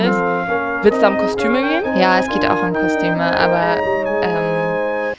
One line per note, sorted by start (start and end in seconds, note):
0.00 0.47 F3
0.00 0.46 C4
0.00 0.45 A4
0.00 0.89 F5
0.46 0.89 A#3
0.46 0.91 C#4
0.46 1.15 A#4
0.89 1.34 C4
0.89 1.36 D#4
0.89 1.34 D#5
1.15 1.58 G#4
1.36 1.81 C#4
1.36 1.82 C#4
1.36 1.59 F5
1.58 1.81 A#4
1.58 1.83 G5
1.82 2.28 C4
1.82 2.27 D#4
1.82 2.26 C5
1.82 2.73 G#5
2.26 2.71 D4
2.26 2.71 F4
2.26 3.16 A#4
2.71 2.93 D#4
2.71 5.14 D#4
2.71 3.18 G5
2.93 3.14 D4
3.14 3.37 C4
3.14 3.63 C5
3.14 3.40 G#5
3.39 3.60 A#3
3.39 3.61 G5
3.60 3.82 G#3
3.60 4.30 C#5
3.60 4.04 A#5
3.84 4.06 G3
4.04 5.14 G#3
4.04 5.14 G#5
4.30 5.14 C5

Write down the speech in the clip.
ist, wird es da um Kostüme gehen? Ja, es geht auch um Kostüme, aber ähm,